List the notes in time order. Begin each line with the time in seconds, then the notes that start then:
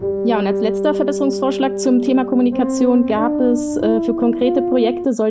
0.00 G3
2.51 C4
3.16 D4
3.80 E4
4.42 F4